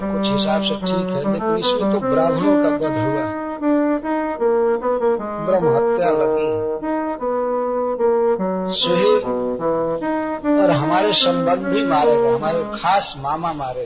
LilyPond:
\new Staff \with { instrumentName = "bassoon" } { \time 4/4 \tempo 4 = 150 g2 fis4 g8 a8 | b8 g8 c'4 d'4 dis'4~ | dis'4 d'4 dis'4 ais4 | b8 ais8 gis4 ais4 dis4~ |
dis4 dis'4 b2 | ais4 fis4 b4 b,4 | e4 dis'4 d'4 dis'4 | c'4 cis'4 ais4 gis4 | }